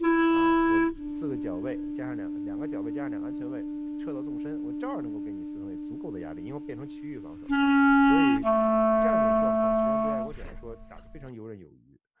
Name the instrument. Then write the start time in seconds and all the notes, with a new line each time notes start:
clarinet
0.00 E4
0.91 D4
7.47 C#4
8.42 A3